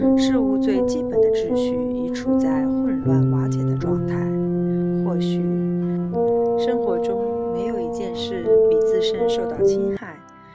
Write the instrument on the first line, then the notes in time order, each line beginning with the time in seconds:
tuba
0.00 C4
0.73 B3
1.12 A3
1.49 B3
2.25 C4
3.04 C3
3.81 F3
6.12 A#3
8.43 A3
9.17 A#3
9.57 G3